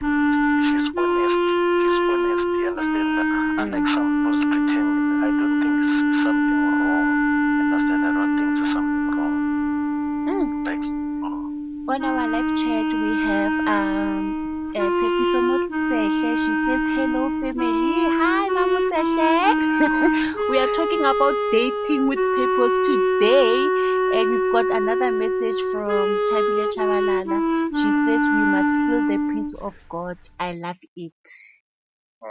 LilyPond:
\new Staff \with { instrumentName = "clarinet" } { \time 4/4 \tempo 4 = 65 d'4 f'2 dis'4 | d'1~ | d'1~ | d'4 dis'2. |
f'4 dis'2 e'4 | fis'8 e'8 dis'4 gis'2 | fis'1 | gis'4 fis'8 e'8 d'2 | }